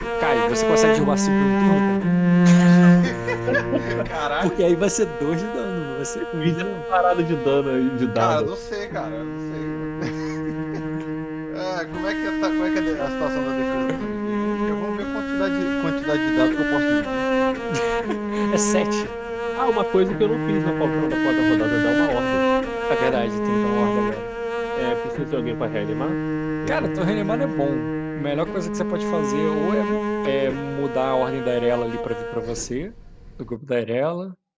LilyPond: \new Staff \with { instrumentName = "cello" } { \time 4/4 \tempo 4 = 59 ais8 a8 g4 f4 ais,4 | ais1~ | ais8. dis2. dis'16~ | dis'8. c'4 gis4 cis'4 dis'16~ |
dis'16 d'8 c'8 ais8 gis4 ais4 dis16~ | dis8. dis'8 d'8 c'8 ais8 gis4 ais16~ | ais8. dis2.~ dis16 | gis2 ais2 | }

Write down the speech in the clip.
Caio, você consegue derrubar 5 em um turno, cara? Caralho. Porque aí vai ser 2 de dano, não vai ser 1 um de dano. Parada de dano aí, de Cara, dado. não sei, cara. Eu não sei. É, como é que, tá, como é, que é a situação da defesa dos amiguinhos Vamos ver a quantidade, quantidade de dados que eu posso dividir. É 7. Ah, uma coisa que eu não fiz na qual- final da quarta rodada é dar uma ordem. É verdade, tem que dar uma ordem agora. É, precisa de alguém pra reanimar? Cara, teu reanimar não é bom. A melhor coisa que você pode fazer ou é, é mudar a ordem da Arela ali pra vir pra você, do grupo da Arela.